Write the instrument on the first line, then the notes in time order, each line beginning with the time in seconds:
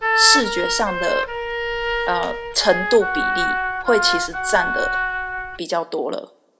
oboe
0.01 A4
0.42 A#4
0.86 C5
1.27 A#4
2.59 G#4
2.99 F#4
3.84 F4
4.32 F#4